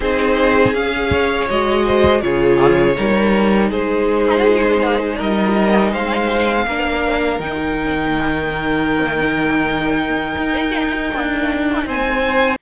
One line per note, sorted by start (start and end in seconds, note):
0.00 0.74 C4
0.00 0.74 D#4
0.00 1.10 G#4
0.00 0.73 C5
0.73 1.48 C#4
0.73 1.48 G#4
0.73 1.47 F5
1.11 1.85 C#5
1.49 2.22 G#3
1.49 2.22 F#4
1.49 2.21 D#5
1.85 2.22 C5
2.21 2.96 C#3
2.21 2.95 F4
2.21 2.96 G#4
2.21 3.69 C#5
2.95 3.71 G3
2.95 6.66 D#4
2.95 3.69 A#4
3.69 5.19 G#3
3.69 5.17 G#4
3.69 5.19 C5
5.17 5.92 G3
5.17 5.91 A#4
5.17 5.93 D#5
5.91 6.65 G#3
5.91 6.65 C5
5.91 7.40 F5
6.65 7.39 A#3
6.65 7.39 D4
6.65 11.85 A#4
7.39 10.35 D#3
7.39 12.56 D#4
7.39 11.85 G5
10.37 11.11 D#4
11.14 11.85 D4
11.85 12.56 C4
11.85 12.56 C5
11.85 12.56 G#5